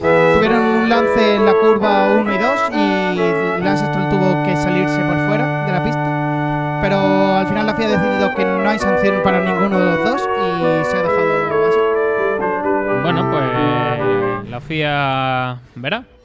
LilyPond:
<<
  \new Staff \with { instrumentName = "trumpet" } { \time 4/4 \tempo 4 = 133 e''4 d''2 cis''4 | b'4 e''4 fis''4 e''4 | fis''1~ | fis''1~ |
fis''4. g''4 fis''8 e''8 d''8~ | d''8 e''4 fis''4 cis''4 d''8~ | d''8 e''4 cis''4 d''4 c''8 | b'4 a'2 b'8 c''8 | }
  \new Staff \with { instrumentName = "horn" } { \time 4/4 gis'4 a'4 b'4 a'4 | gis'8 b'8 a'2.~ | a'1~ | a'1~ |
a'4. b'4 cis''4 b'8~ | b'4 ais'8 b'4 ais'4 b'8~ | b'4. a'2~ a'8 | d'4 e'4 d'2 | }
  \new Staff \with { instrumentName = "trombone" } { \time 4/4 b4 fis'4 e'2 | d'4 e'4 d'4 cis'4 | d'1~ | d'1~ |
d'2~ d'8 cis'4 fis'8 | g'4 fis'16 e'16 fis'2~ fis'8~ | fis'8 e'2. d'8~ | d'8 g'4. fis'4 g'4 | }
  \new Staff \with { instrumentName = "tuba" } { \time 4/4 e4 fis4 gis4 a4 | b4 cis'4 d'4 a4 | d1~ | d2.~ d8 d'8~ |
d'8 cis'4 b4 ais4 b8~ | b8 cis'4 d'8 e'8 fis'4 b8~ | b8 gis4 a4. g8 fis8 | g4 c4 d4 g4 | }
>>